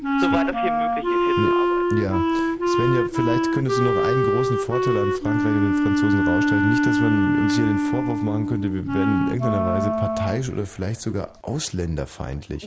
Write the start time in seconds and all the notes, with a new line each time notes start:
0.00 C#4
0.51 A#3
1.02 F4
2.08 E4
2.57 F4
3.10 E4
3.66 G4
4.67 F#4
5.20 D4
8.84 C#4
9.37 A3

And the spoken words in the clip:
soweit das hier möglich ist, hier Nee, zu arbeiten. Ja, Svenja, vielleicht könntest du noch einen großen Vorteil an Frankreich und den Franzosen rausstreichen. Nicht, dass man uns hier den Vorwurf machen könnte, wir wären in irgendeiner Weise parteiisch oder vielleicht sogar ausländerfeindlich.